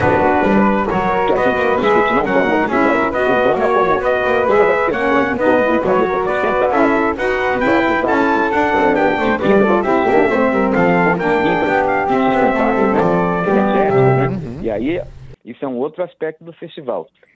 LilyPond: <<
  \new Staff \with { instrumentName = "trumpet" } { \time 4/4 \tempo 4 = 134 b'2 cis''4 dis''4 | e''4 fis''4 e''4 dis''4 | cis''4 dis''4 e''4 fis''4 | dis''4 cis''4 d''4 e''4 |
fis''4 g''4 a''4 fis''4 | g''4 d''4 e''2 | f''4 g''4. f''8 e''4~ | e''4 d''2 e''4 | }
  \new Staff \with { instrumentName = "flute" } { \time 4/4 fis'4 b'4 ais'4 b'4~ | b'4 ais'4 gis'8 ais'8 b'4 | cis''4 b'2 cis''4 | b'4. ais'8 b'4 a'4 |
b'2 a'2 | g'8 c''8 b'8 a'8 g'4 c''8 ais'8 | a'4 ais'8 gis'8 g'2 | a'2 g'2 | }
  \new Staff \with { instrumentName = "saxophone" } { \time 4/4 d'2 fis'2 | gis'4 cis'8 dis'8 e'4 fis'4~ | fis'2 gis'4 cis'4 | dis'8 e'8 fis'2 e'4 |
fis'4 e'2 d'4~ | d'4 g'8 f'8 e'8 d'8 c'4~ | c'4 d'2 c'4~ | c'2 b4 g4 | }
  \new Staff \with { instrumentName = "double bass" } { \time 4/4 b4 g4 fis4 b8 ais8 | gis4 fis4 cis'4 b4 | ais4 b8 ais8 gis4 ais4 | b4 fis4 b4 cis'4 |
dis'4 e'4 cis'4 d'8 c'8 | b8 a8 g4 c'8 ais8 a8 g8 | f4 ais4 b4 c'8 b8 | a8 g8 f4 g4 c4 | }
>>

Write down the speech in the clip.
É, é, que a gente discute não só a mobilidade urbana, como todas as questões em torno de um planeta sustentável, de novos hábitos é, de vida da pessoa, de fontes limpas e sustentáveis, né, energéticas, né, uhum. e aí isso é um outro aspecto do festival.